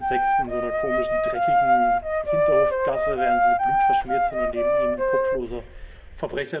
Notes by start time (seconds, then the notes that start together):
0.00 G5
0.46 D#5
1.33 F5
2.01 D#5
2.25 D5
2.70 C5
2.92 D#5
3.15 F5
3.58 G5
4.07 F5
4.30 D#5
4.54 D5
4.97 C5